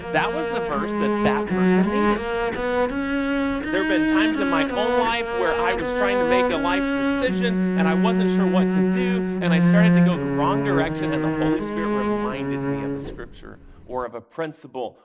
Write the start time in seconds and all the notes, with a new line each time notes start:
0.00 A#3
0.74 G#3
1.50 F#3
1.84 G#3
2.16 A#3
2.55 B3
2.89 C#4
3.63 D#4
4.34 C#4
4.69 B3
5.07 A#3
5.80 B3
6.53 C#4
7.27 F#3
9.41 F3
10.14 C#3
10.87 D#3
11.58 G#3
12.31 C#3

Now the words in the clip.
That was the verse that that person needed. There have been times in my own life where I was trying to make a life decision and I wasn't sure what to do, and I started to go the wrong direction, and the Holy Spirit reminded me of a scripture or of a principle